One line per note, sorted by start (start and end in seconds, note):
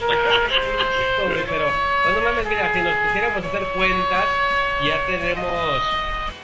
0.00 0.48 A#4
0.50 1.46 C5
1.46 2.43 C#5
2.44 3.40 G#4
3.42 5.35 C#5
5.35 6.32 D#5